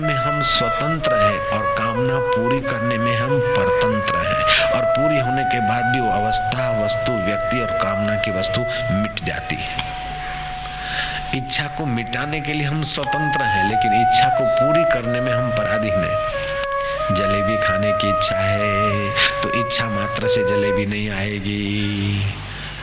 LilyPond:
\new Staff \with { instrumentName = "flute" } { \time 4/4 \tempo 4 = 92 e''4. dis''8 cis''4 b'4 | cis''4 b'4 cis''8 dis''8 e''4 | fis''2 e''2~ | e''2 fis''2~ |
fis''1 | gis''4 fis''4 e''4 dis''4~ | dis''4 cis''4 dis''2 | e''8 dis''8 cis''2 b'4 | }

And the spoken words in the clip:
में हम स्वतंत्र हैं और कामना पूरी करने में हम परतंत्र हैं। और पूरी होने के बाद भी वो अवस्था, वस्तु, व्यक्ति और कामना की वस्तु मिट जाती है। इच्छा को मिटाने के लिए हम स्वतंत्र हैं, लेकिन इच्छा को पूरी करने में हम पराधीन हैं। जलेबी खाने की इच्छा है तो इच्छा मात्र से जलेबी नहीं आएगी।